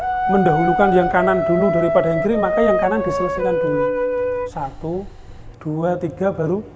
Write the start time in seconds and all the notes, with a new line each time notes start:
0.00 F#5
1.15 E5
2.29 D#5
2.84 C#5
3.38 B4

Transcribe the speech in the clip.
mendahulukan yang kanan dulu daripada yang kiri maka yang kanan diselesaikan dulu satu dua tiga baru